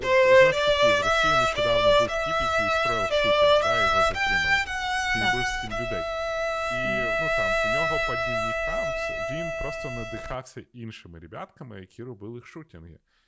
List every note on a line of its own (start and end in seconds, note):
0.02 0.52 C5
0.52 1.02 D5
1.02 1.54 E5
1.55 2.07 D5
2.08 3.10 E5
3.10 3.62 D5
3.62 4.13 E5
4.14 4.66 G5
4.66 5.69 F#5
5.70 10.34 E5